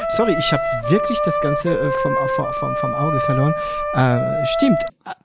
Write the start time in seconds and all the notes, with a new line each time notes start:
0.00 E5
0.82 D5
1.65 C5
2.42 D5
4.08 E5